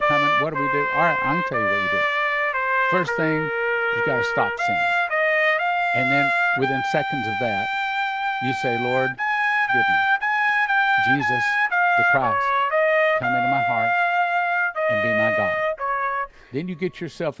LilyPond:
\new Staff \with { instrumentName = "trumpet" } { \time 4/4 \tempo 4 = 118 d''4 c''2 d''4~ | d''4 c''4 ais'2~ | ais'4 f''4 dis''4 f''4~ | f''4 g''2.~ |
g''2 gis''4 g''4 | gis''4 g''4 gis''4 f''4 | cis''4 dis''4 f''2~ | f''4 dis''2 cis''4 | }